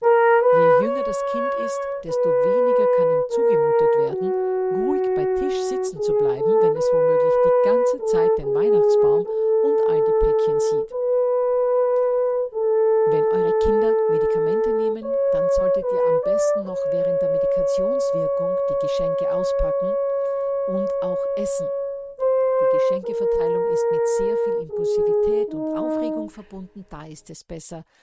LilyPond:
\new Staff \with { instrumentName = "horn" } { \time 4/4 \tempo 4 = 73 ais'8 b'8 cis''4. b'4. | ais'4 fis'2~ fis'16 gis'8 a'16~ | a'16 b'4. a'8 gis'4 a'8.~ | a'4~ a'16 b'2 a'8.~ |
a'2~ a'16 cis''4 b'8 d''16~ | d''16 cis''2.~ cis''8.~ | cis''2. c''4 | ais'2 gis'4 dis'4 | }